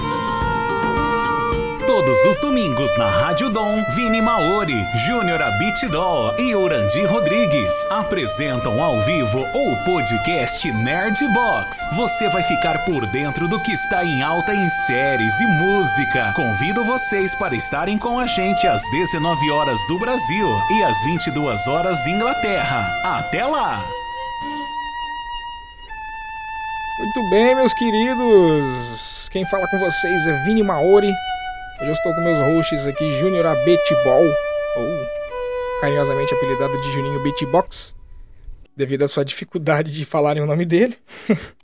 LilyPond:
\new Staff \with { instrumentName = "violin" } { \time 4/4 \tempo 4 = 51 ais'4. c''8 d''4 e''4 | f''4 d''2 dis''4 | f''4 g''4 f''4 g''4~ | g''2.~ g''8 f''8 |
ais''4 a''4 f''2 | ais''2 a''2~ | a''4 g''4 fis''4 e''4 | d''2 b'2 | }